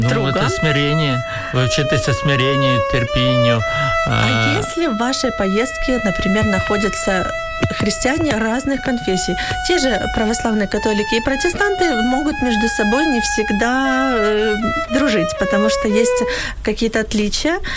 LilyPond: \new Staff \with { instrumentName = "violin" } { \time 4/4 \tempo 4 = 117 e''2. dis''4 | cis''2 d''4 e''4 | fis''4 e''2.~ | e''1~ |
e''4 fis''2.~ | fis''4 a''4 gis''8 fis''4. | gis''2. e''4 | fis''8 e''8 dis''4 cis''4 b'4 | }